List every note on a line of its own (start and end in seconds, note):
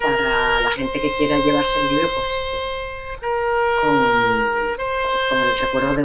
0.00 0.77 A#4
0.77 3.17 C5
3.21 4.77 A#4
4.77 5.97 C5